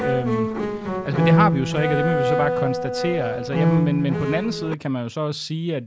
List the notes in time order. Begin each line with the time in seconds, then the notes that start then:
0.00 B3
0.26 A3
0.58 G#3
0.85 F#3
1.16 E3
1.75 B3
3.53 E3
4.12 G#3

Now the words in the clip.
Øhm, altså, men det har vi jo så ikke, og det må vi så bare konstatere. Altså, ja, men, men på den anden side kan man jo så også sige, at